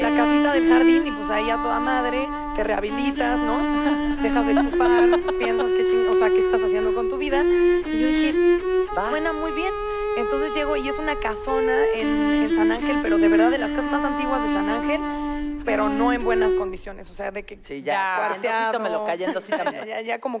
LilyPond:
\new Staff \with { instrumentName = "viola" } { \time 4/4 \tempo 4 = 115 d'4 e'4 d'2~ | d'4. cis'8 d'2 | cis'4 f'4 fis'2~ | fis'2 f'4 dis'4 |
f'8 fis'8 gis'2.~ | gis'2 a'4 d'4 | e'8 d'8 e'4 d'2~ | d'2 cis'4 fis'4 | }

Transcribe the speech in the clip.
La casita del jardín y pues ahí a toda madre te rehabilitas, ¿no? Dejas de chupar, piensas que o sea, qué estás haciendo con tu vida. Y yo dije, Va. suena muy bien. Entonces llego y es una casona en, en San Ángel, pero de verdad de las casas más antiguas de San Ángel, pero no en buenas condiciones. O sea, de que Sí, ya, cayendosito me lo cayendosito me ya, ya, ya como